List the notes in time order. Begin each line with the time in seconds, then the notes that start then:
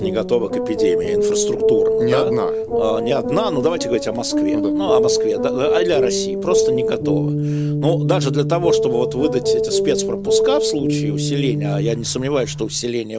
0.00 F#3
0.50 B3
0.76 A3
1.03 G#3
1.59 A3
2.70 A#3
3.23 B3
3.76 C#4
4.30 D4
4.86 A3
5.36 B3
5.63 A3
5.93 G3
6.47 A3
7.00 D3
8.62 A3
9.18 B3
9.43 A3
9.70 G3
10.25 A3
10.79 D3